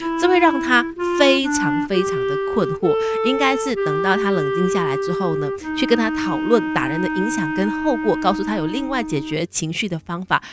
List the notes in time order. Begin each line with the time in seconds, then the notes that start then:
0.00 E4
0.96 F4
1.40 D4
1.90 G4
2.80 A4
3.73 G4
5.60 D#4